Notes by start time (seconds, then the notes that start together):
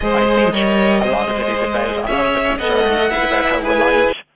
0.00 G#3 G#4 C5 D#5
0.52 G3 A#4 C#5
1.01 G#3 G#4 C5
2.05 C#4 C#5 E5
2.58 B3 A4 D#5 F#5
2.84 A3
3.09 E4 B4 E5
3.62 G#4 B4 G#5